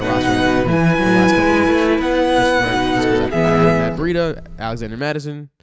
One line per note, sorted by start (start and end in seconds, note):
0.00 0.65 B2
0.00 0.65 D#4
0.00 2.95 B4
0.00 0.66 F#5
0.65 0.97 E3
0.65 2.63 E4
0.65 2.00 G#5
0.97 1.30 F#3
1.35 1.67 G#3
1.67 1.98 A3
1.98 2.64 B3
1.98 3.30 F#5
2.64 3.30 B2
2.64 3.30 D#4
2.95 3.28 A4
3.30 3.98 E3
3.30 3.99 B3
3.30 3.96 G#4
3.30 3.96 E5